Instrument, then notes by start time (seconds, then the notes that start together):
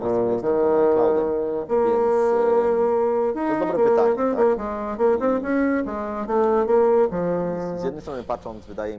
bassoon
0.00 A#2
0.41 D#3
1.68 A#3
3.34 D#4
3.76 A#3
4.15 C4
4.35 A#3
4.56 G#3
4.97 A#3
5.19 C4
5.42 C#4
5.85 G#3
6.26 A3
6.66 A#3
7.10 F3